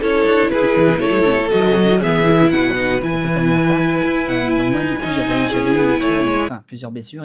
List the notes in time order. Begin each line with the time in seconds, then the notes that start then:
0.00 C#4 E4 A4 C#5
0.25 D4
0.50 E4 G#4 B4
0.76 E3
0.99 A3 A4 C#5
1.49 F#3 F#4 D#5
1.99 E3 B3 G#4 E5
2.24 E4
2.50 B2 B4 F#5
2.75 D#4
3.01 E3 E4 G#5
4.03 E4
4.28 F#5
4.50 G#5
4.72 D#4
5.01 C#4 D#4 D#5
5.27 C4
5.49 C#4 E4 G#4
5.75 B3
5.99 A3 C#5
6.26 G#3